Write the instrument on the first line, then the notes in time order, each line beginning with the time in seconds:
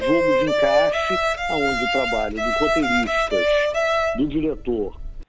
violin
0.00 C5
0.47 D5
0.92 E5
1.37 F5
2.37 E5
2.82 F5
3.06 E5
3.30 D5
3.74 E5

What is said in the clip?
jogo de encaixe, onde o trabalho dos roteiristas, do diretor